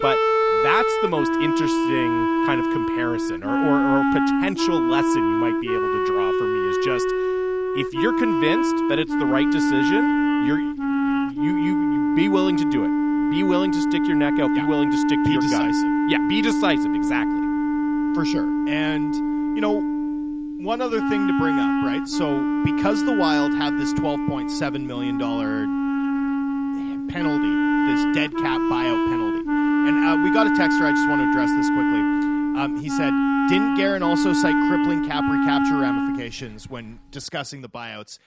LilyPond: \new Staff \with { instrumentName = "clarinet" } { \time 4/4 \tempo 4 = 53 a'4 e'2 cis'4 | e'4 fis'2 e'4 | d'4. cis'8 d'2~ | d'1~ |
d'2~ d'8 cis'4 d'8~ | d'2 cis'2 | d'4 e'4 d'2~ | d'4 cis'4 d'4 cis'4 | }